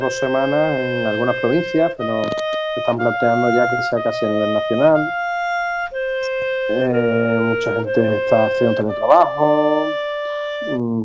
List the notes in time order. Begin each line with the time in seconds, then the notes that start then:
0.00 C5
1.98 D#5
2.97 F5
3.93 D#5
4.92 F5
5.91 C5
6.90 A#4
7.84 C5
8.87 D5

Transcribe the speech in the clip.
dos semanas en algunas provincias, pero se están planteando ya que sea casi a nivel nacional. Eh, mucha gente está haciendo teletrabajo. Mm,